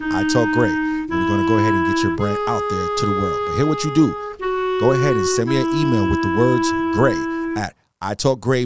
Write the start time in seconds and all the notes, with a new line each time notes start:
0.00 D#4
1.08 E4
2.17 G#4
4.39 F#4
5.43 E4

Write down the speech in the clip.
I talk great, and we're going to go ahead and get your brand out there to the world. But hear what you do. Go ahead and send me an email with the words gray at I talk gray